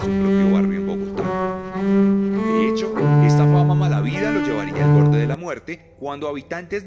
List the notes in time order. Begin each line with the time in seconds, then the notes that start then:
0.00 G3
1.21 F#3
1.77 G3
2.37 A3
2.99 D3
4.13 D4
4.77 D3